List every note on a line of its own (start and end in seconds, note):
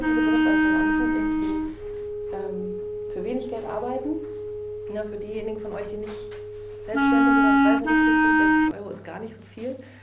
0.00 1.73 D#4
1.73 6.93 G#4
6.93 7.80 C#4
7.84 8.71 D#4